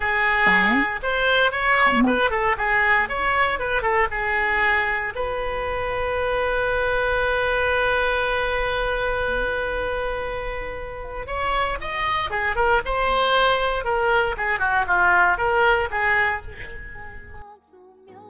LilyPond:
\new Staff \with { instrumentName = "oboe" } { \time 4/4 \tempo 4 = 117 gis'2 c''4 cis''4 | b'8 a'8 gis'4 cis''4 b'8 a'8 | gis'2 b'2~ | b'1~ |
b'1~ | b'2 cis''4 dis''4 | gis'8 ais'8 c''2 ais'4 | gis'8 fis'8 f'4 ais'4 gis'4 | }